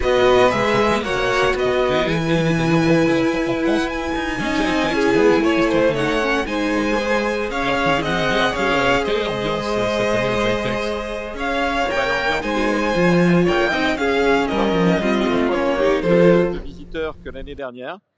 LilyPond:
<<
  \new Staff \with { instrumentName = "violin" } { \time 4/4 \tempo 4 = 116 dis''4 e''4 fis''4 dis''4 | gis''2. fis''8 gis''8~ | gis''2.~ gis''8 fis''8~ | fis''8 gis''2 f''4 fis''8~ |
fis''8 f''4 dis''2~ dis''8~ | dis''2 f''4 g''4 | gis''2 g''4 f''4 | dis''2 cis''4 c''4 | }
  \new Staff \with { instrumentName = "violin" } { \time 4/4 b'2 cis''4 b'4~ | b'1~ | b'8 dis''4 gis'4 cis''8 c''8 cis''8~ | cis''8 c''2 cis''4 dis''8~ |
dis''8 cis''4 c''2~ c''8~ | c''2 cis''2 | c''2 cis''8 dis''8 gis'4 | ais'4 f'4. g'8 a'4 | }
  \new Staff \with { instrumentName = "viola" } { \time 4/4 fis'4 gis'4 fis'2 | e'1~ | e'8 dis'4 e'2 dis'8 | cis'8 dis'4 gis'2~ gis'8~ |
gis'1~ | gis'2. ais'4 | dis'4 f'4. dis'8 cis'4~ | cis'4 c'4 cis'8 dis'8 f'4 | }
  \new Staff \with { instrumentName = "cello" } { \time 4/4 b4 gis4 ais4 b4 | e2 e'2 | dis'8 cis'8 c'8 cis'8 b8 a4.~ | a8 gis2 cis'4 c'8~ |
c'8 cis'4 gis2~ gis8~ | gis2 cis'4 ais4 | gis4 f4 ais8 c'8 cis'4 | g8 f8 g8 a8 ais4 f4 | }
>>